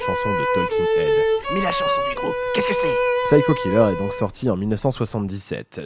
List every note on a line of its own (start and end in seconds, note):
0.00 0.69 B4
0.69 1.41 A4
1.44 2.15 C#5
2.15 4.29 B4